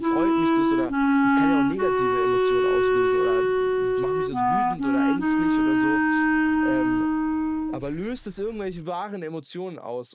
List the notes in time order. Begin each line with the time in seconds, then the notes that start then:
0.00 E4
0.88 C#4
1.75 F#4
4.31 B3
4.78 C#4
5.18 D#4